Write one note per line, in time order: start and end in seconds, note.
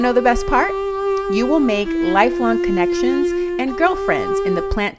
0.00 1.83 G4
1.85 2.19 E4
2.19 3.65 F4
3.68 4.78 G4